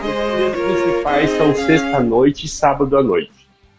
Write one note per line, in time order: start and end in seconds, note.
0.00 0.53 G#3
0.00 0.26 G#4
0.00 0.56 C5
0.00 0.53 D#5
0.28 0.54 F#4
0.53 1.07 A#3
0.53 1.05 F4
0.53 1.06 A#4
0.53 1.04 C#5
1.06 1.58 C4
1.06 1.55 D#4
1.06 2.09 G#4
1.06 1.56 D#5
1.55 2.06 C#4
1.55 2.10 C#4
1.55 2.08 F5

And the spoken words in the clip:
Os dias principais são sexta-noite e sábado à noite.